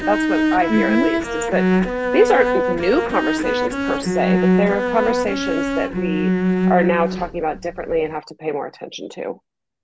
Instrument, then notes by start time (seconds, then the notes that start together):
cello
0.00 D#4
0.60 E4
1.23 A#3
1.52 F#3
1.84 B3
2.79 A#3
3.10 D#4
3.42 B3
3.70 C#4
4.05 F#3
4.67 B3
5.28 C#4
5.93 F#3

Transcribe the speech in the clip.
That's what I hear mm-hmm. at least is that these aren't new conversations per se, but they're conversations that we are now talking about differently and have to pay more attention to.